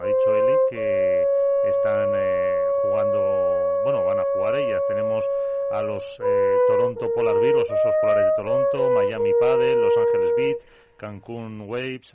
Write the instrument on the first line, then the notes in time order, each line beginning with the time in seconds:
horn
0.00 C5
0.74 C#5
6.20 B4
6.96 A#4
7.69 D#5
8.43 C#5
8.75 B4
9.16 A#4